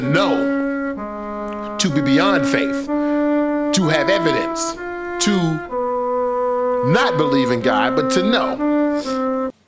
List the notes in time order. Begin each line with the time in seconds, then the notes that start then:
0.00 C#4
0.96 G#3
1.87 C#4
2.86 D4
3.80 E4
4.76 F4
5.69 B3
7.61 C4
8.57 D4
9.03 C4